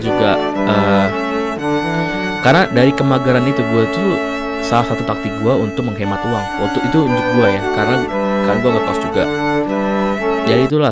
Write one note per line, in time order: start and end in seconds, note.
0.00 0.28 B3
0.00 1.07 D4
0.00 0.52 F#4
0.00 0.54 D5
0.29 0.54 A3
0.54 1.05 G3
0.54 1.05 B4
0.54 1.58 E5
1.05 1.56 A3
1.05 1.58 C#4
1.05 7.05 A4
1.56 1.82 D3
1.56 2.61 D4
1.56 2.61 F#5
1.82 2.08 E3
2.12 2.35 F#3
2.35 2.61 D3
2.61 6.02 A3
2.61 5.99 C#4
2.61 6.00 E5
5.99 8.60 D4
5.99 6.52 D4
5.99 7.06 F#5
6.52 7.04 C#4
7.06 7.58 B3
7.06 7.58 B4
7.06 7.58 G5
7.58 8.10 A3
7.58 8.09 F#4
7.58 8.07 F#5
8.07 8.62 G3
8.07 8.61 B4
8.07 9.11 E5
8.62 9.14 A3
8.62 9.14 C#4
8.62 9.66 A4
9.11 9.65 D3
9.11 10.16 D4
9.11 9.63 F#5
9.65 10.17 G3
9.65 10.17 B4
9.65 10.70 E5
10.16 10.69 A3
10.16 10.68 C#4
10.16 10.42 A4
10.42 10.68 G4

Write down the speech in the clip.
juga uh, karena dari kemageran itu gue tuh salah satu taktik gue untuk menghemat uang. Untuk itu untuk gue ya karena kan gue nggak kos juga. Jadi itulah